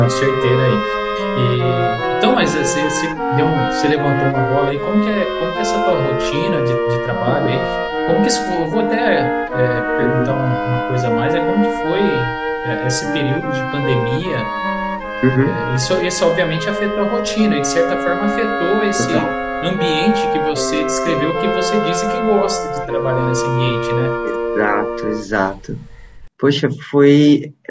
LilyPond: <<
  \new Staff \with { instrumentName = "flute" } { \time 4/4 \tempo 4 = 76 dis''2 f''8 fis''8 gis''4 | fis''4 f''4 dis''4 f''8 dis''8 | d''4 dis''4 fis''4 f''4 | dis''4 f''2 g''4~ |
g''2 ais''4 gis''4~ | gis''4 dis''4 f''2~ | f''4 g''4 e''4 f''4~ | f''4 d''2. | }
  \new Staff \with { instrumentName = "oboe" } { \time 4/4 c''2 cis''4 c''4 | ais'4 gis'8 ais'8 c''2 | ais'2.~ ais'8 gis'8 | fis'4 b'4 ais'2~ |
ais'4 c''4 cis''4 c''8 ais'8 | c''2 cis''2~ | cis''2 c''2~ | c''4 ais'2. | }
  \new Staff \with { instrumentName = "clarinet" } { \time 4/4 g'4 gis'4. fis'8 f'8 dis'8 | cis'8 dis'8 f'8 g'8 gis'8 fis'8 f'4~ | f'4 ais4 dis'4 d'4 | dis'2 d'4 dis'4~ |
dis'1~ | dis'4 gis'2.~ | gis'4 ais'4 g'4 a'4~ | a'4 f'2. | }
  \new Staff \with { instrumentName = "bassoon" } { \time 4/4 c'8 ais8 gis8 g8 f8 e8 f4 | ais8 c'8 cis'4 gis4 a4 | ais4 fis8 f8 dis4 ais4 | b8 ais8 gis4 ais4 dis4 |
dis'8 d'8 c'8 ais8 gis8 g8 gis4~ | gis2 cis'2 | c'4 ais4 c'4 f4~ | f4 ais2. | }
>>